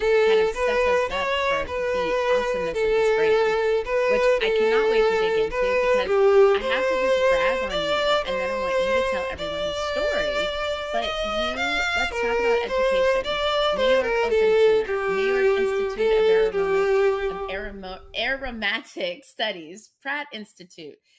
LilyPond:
\new Staff \with { instrumentName = "violin" } { \time 4/4 \tempo 4 = 109 a'4 b'4 cis''4 b'4~ | b'4 a'2 b'4 | a'2 b'4 g'4 | c''2 d''4 c''4~ |
c''4 d''2. | dis''4 f''4 ais'4 c''4 | d''4 c''8 ais'8 a'4 g'4~ | g'4 a'4 g'2 | }